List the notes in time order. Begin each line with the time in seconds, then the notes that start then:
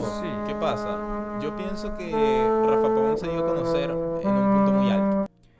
0.00 G#3
2.10 A3
3.21 E3
4.22 G3